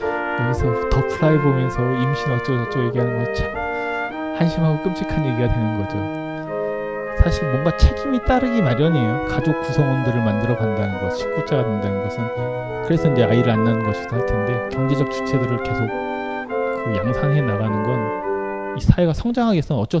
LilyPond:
<<
  \new Staff \with { instrumentName = "trumpet" } { \time 4/4 \tempo 4 = 102 ais'4 c''2 d''4~ | d''4 dis''4 f''4 g''4~ | g''2. dis''4~ | dis''2 e''4 fis''4 |
gis''2 fis''4 e''8 fis''8~ | fis''2 e''4 c''4 | d''4 e''4. f''8 g''4 | f''8 e''8 d''4 c''4 b'4 | }
  \new Staff \with { instrumentName = "horn" } { \time 4/4 f'4. g'8 a'4 ais'4~ | ais'1~ | ais'2. c''4~ | c''2 cis''4 b'4~ |
b'4 cis''4. b'4 cis''8 | b'4. a'8 gis'4 e'8 c'8 | g'1 | c''4. b'8 a'4 g'4 | }
  \new Staff \with { instrumentName = "trombone" } { \time 4/4 d'4 c'4 f'2~ | f'4 ais4 d'4 dis'4~ | dis'1 | gis'2. fis'4 |
e'2~ e'8 dis'8 e'4~ | e'4 dis'4 b4 c'8 f'8 | b4 c'2 d'4 | c'4 g'4 d'2 | }
  \new Staff \with { instrumentName = "tuba" } { \time 4/4 ais4 a4 f4 ais4~ | ais8 gis8 g4 ais4 dis'4~ | dis'2 dis4 gis4~ | gis2 cis'4 dis'4 |
e'8 dis'8 cis'8 b8 a8 b8 gis8 a8 | b4 b,4 e4 a4 | g4 c'2 b4 | a4 g4 fis4 g4 | }
>>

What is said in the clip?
여기서 The Fly 보면서 임신 어쩌고 저쩌고 얘기하는 거참 한심하고 끔찍한 얘기가 되는 거죠. 사실 뭔가 책임이 따르기 마련이에요. 가족 구성원들을 만들어 간다는 것, 식구자가 된다는 것은 그래서 이제 아이를 안 낳는 것이기도 할 텐데 경제적 주체들을 계속 그 양산해 나가는 건이 사회가 성장하기 위해서는 어쩔